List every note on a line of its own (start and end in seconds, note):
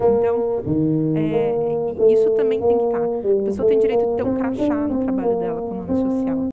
0.00 0.62 A#3
0.66 1.30 D#3
1.30 1.95 A#3
1.98 2.60 A3
2.60 3.23 A#3
3.23 3.55 G3
3.60 3.90 A3
3.90 4.23 A#3
4.23 4.56 C4
4.58 4.89 D4
4.89 5.22 C4
5.22 5.87 A#3
5.88 6.51 C4